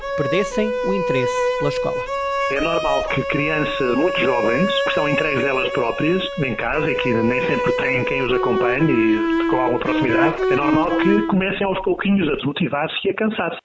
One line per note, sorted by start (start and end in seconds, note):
0.00 0.51 C#5
0.51 2.06 B4
2.06 2.56 C#5
2.56 3.07 D#5
3.07 6.69 C#5
6.73 8.28 B4
8.29 8.78 F#4
8.78 9.82 E4
9.84 10.08 D#4
10.08 10.34 E4
10.38 10.61 F#4
10.61 10.87 D#4
10.88 11.40 E4